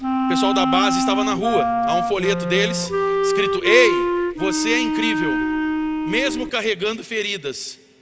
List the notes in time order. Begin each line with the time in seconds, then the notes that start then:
0.00 C4
1.40 A#3
2.16 F3
2.89 G4
3.60 F4
4.35 D#4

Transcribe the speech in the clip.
o pessoal da base estava na rua. Há um folheto deles escrito: Ei, você é incrível mesmo carregando feridas